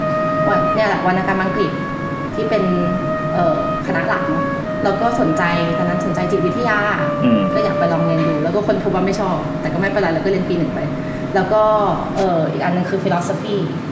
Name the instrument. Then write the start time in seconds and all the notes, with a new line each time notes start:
flute
0.00 D#5
0.75 C#5
2.30 D#5
3.85 C#5
4.62 D#5
6.96 D5
8.47 D#5